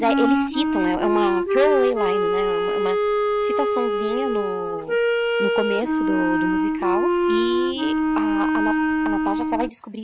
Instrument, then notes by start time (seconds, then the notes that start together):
clarinet
0.00 C#4
0.50 D#4
0.98 F4
1.46 G4
1.93 G#4
4.87 A#4
5.82 D#4
6.79 F4
7.74 D#4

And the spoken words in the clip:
é, eles citam, é é uma throwaway line, né? É uma, é uma citaçãozinha no, no começo do, do musical. E a, a, a Natasha só vai descobrir